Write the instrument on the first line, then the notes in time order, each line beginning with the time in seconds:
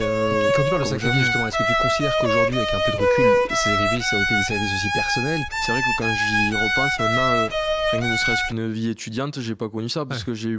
violin
0.00 C#5
1.00 F#5
1.52 E5
2.00 D#5
2.25 C#5
2.52 D#5
2.98 B4
3.49 E5
3.99 F#5
4.49 G#5
5.50 A5
6.01 G#5
6.51 F#5
6.98 E5
7.50 D#5
8.00 F#5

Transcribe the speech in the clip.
Euh, et quand tu parles de sacrifice, justement, est-ce que tu considères qu'aujourd'hui, avec un peu de recul, ces sacrifices ont été des services aussi personnels? C'est vrai que quand j'y repense maintenant, euh, rien que ne serait-ce qu'une vie étudiante, j'ai pas connu ça parce que j'ai eu